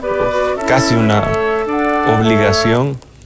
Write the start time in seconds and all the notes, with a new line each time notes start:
0.00 B3 G4 B4 D5
0.30 F#4
0.55 C#4 E4 A4 E5
1.00 B4
1.09 A3 A4 C#5
1.65 D4 D5 F#5
2.21 A3 C#5 E5